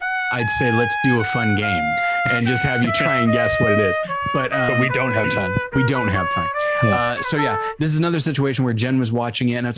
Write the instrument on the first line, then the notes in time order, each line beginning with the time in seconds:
trumpet
0.00 F#5
0.38 G#5
1.18 F#5
1.61 F5
2.44 F#5
2.85 E5
3.26 D#5
4.07 C#5
4.51 D#5
4.89 B4
5.72 A#4
5.93 B4
6.13 C#5
6.53 D5
7.15 C#5
7.23 B4
7.37 A4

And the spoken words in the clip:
I'd say let's do a fun game and just have you try and guess what it is. But um, But we don't have time. we don't have time. Yeah. Uh, so yeah, this is another situation where Jen was watching it and I was